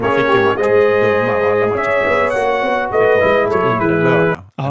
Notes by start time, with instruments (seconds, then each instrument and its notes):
0.00 tuba A#3, trombone C#4, horn G#4, trumpet C#5
0.27 horn G4
0.56 tuba G#3, trombone G#4, horn C5, trumpet D#5
1.72 tuba C#4, horn C#5, trumpet E5
2.06 tuba B3
2.30 tuba A#3, trombone F#4, trumpet F#5
2.61 tuba B3
2.91 tuba A3, horn B4, trumpet D#5
3.20 tuba G#3, trombone E4
3.47 tuba F#3, horn A4, trumpet C#5
3.78 tuba E3, horn G#4, trumpet B4